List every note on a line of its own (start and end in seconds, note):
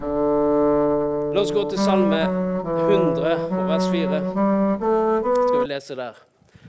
0.00 1.73 D3
1.75 2.18 G3
2.19 2.62 F#3
2.62 3.49 E3
3.49 4.34 F#3
4.34 4.77 G3
4.79 5.22 A3
5.22 5.65 B3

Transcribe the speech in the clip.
La oss gå til Salme 100 og vers 4. Skal vi lese der.